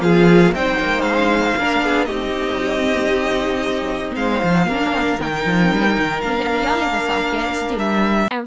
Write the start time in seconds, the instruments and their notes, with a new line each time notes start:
0.00 cello F3, viola F4, violin G#4 F5
0.52 cello C4, viola D#4, violin C5 G5
0.79 cello A#3
1.01 cello G#3, violin F5
1.57 cello A#3, viola D4, violin A#4
1.80 cello B3, violin G#4
2.05 cello C4, viola D#4, violin G4 D#5
4.15 cello G#3, violin C5 F5
4.43 cello F3
4.67 cello A#3, viola D4, violin A#4
5.19 cello D#3, viola D#4, violin G5
5.45 cello F3
5.71 cello G3
5.97 cello D#3
6.21 cello A#3, viola D4, violin F5
7.77 cello G3, violin E5